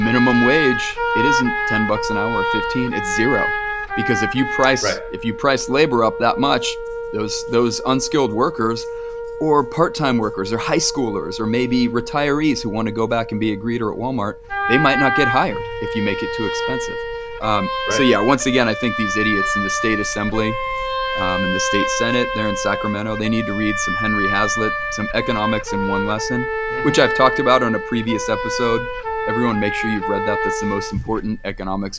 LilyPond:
\new Staff \with { instrumentName = "oboe" } { \time 4/4 \tempo 4 = 62 gis'4 ais'8 gis'8 ais'4 gis'4 | g'8 gis'8 ais'2.~ | ais'1~ | ais'2. g'4 |
ais'2 c''4 d''4~ | d''4 c''2. | d''2 c''8 ais'8 a'4~ | a'4 b'4 a'8 gis'8 a'4 | }